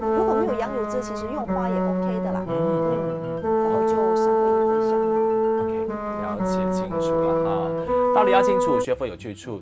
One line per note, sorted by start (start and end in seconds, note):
0.00 0.45 A3
0.45 1.44 G#3
1.47 2.45 F#3
2.45 3.41 E3
3.41 5.87 A3
5.87 6.36 G#3
6.38 6.87 F#3
6.89 7.85 E3
7.85 8.83 B3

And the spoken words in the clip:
如果没有杨柳枝，其实用花也 OK 的啦。嗯嗯嗯嗯。然后就三皈依回向哦。OK，了解清楚了哈，道理要清楚，学佛有去处。